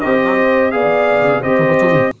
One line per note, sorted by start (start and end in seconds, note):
0.00 0.73 C4
0.00 0.72 G4
0.00 0.74 C5
0.00 0.71 D#5
0.71 1.44 B3
0.71 1.42 G#4
0.71 1.41 D5
0.71 1.41 F5
1.41 2.11 C4
1.41 2.11 G4
1.41 2.11 C5
1.41 2.11 D#5